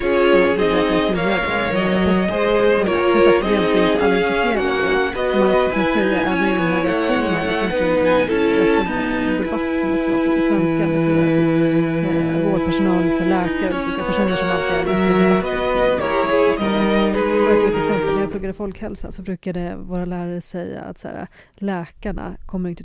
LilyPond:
<<
  \new Staff \with { instrumentName = "violin" } { \time 4/4 \tempo 4 = 105 cis''4 dis''4 f''4 dis''4~ | dis''4 cis''4 dis''4 f''4 | fis''4 dis''4 gis''2 | fis''2 gis''8 a''4.~ |
a''8 gis''2.~ gis''8~ | gis''1~ | gis''4 fis''4 e''4 dis''4 | cis''4 dis''4 b'4 ais'4 | }
  \new Staff \with { instrumentName = "violin" } { \time 4/4 gis'2 cis''2 | c''4 ais'4 gis'2 | fis'4 b'2 cis''4~ | cis''4. b'4 a'4 b'8~ |
b'1~ | b'1 | cis''2 ais'4 b'4 | ais'8 gis'8 ais'4 gis'4. g'8 | }
  \new Staff \with { instrumentName = "viola" } { \time 4/4 f'4 dis'4 ais'2 | gis'4 f'4 dis'4 cis'4~ | cis'4 fis'4 e'2~ | e'4. dis'4 e'4 b8~ |
b8 e'2.~ e'8~ | e'1~ | e'4 fis'2. | g'8 gis'8 dis'2. | }
  \new Staff \with { instrumentName = "cello" } { \time 4/4 cis'4 c'4 ais8 gis8 fis4 | gis4 ais4 c'4 cis'4 | ais4 b4 e'8 dis'8 cis'8 b8 | a8 gis8 a8 b4 cis'4 dis'8~ |
dis'8 e'2 e4.~ | e2 e'4. dis'8 | cis'8 b8 ais4 fis4 b4 | e'4 g4 gis4 dis4 | }
>>